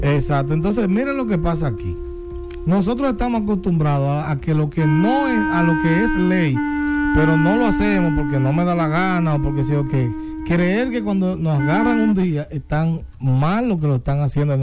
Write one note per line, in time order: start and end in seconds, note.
0.00 4.76 F4
4.76 6.49 D#4
6.52 8.67 D4
8.67 11.55 D#4
11.55 12.13 D4